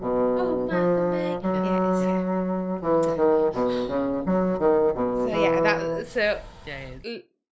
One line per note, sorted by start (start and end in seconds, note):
0.00 0.69 B2
0.69 1.40 F3
1.42 2.81 F#3
2.81 3.16 E3
3.16 3.51 D#3
3.53 3.87 B2
3.87 4.23 C#3
4.25 4.58 F#3
4.58 4.93 D#3
4.94 5.29 B2
5.31 6.02 E3